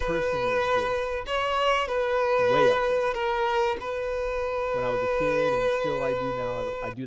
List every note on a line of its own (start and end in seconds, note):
0.00 1.24 B4
1.26 1.87 C#5
1.87 3.14 B4
3.14 3.77 A#4
3.80 6.94 B4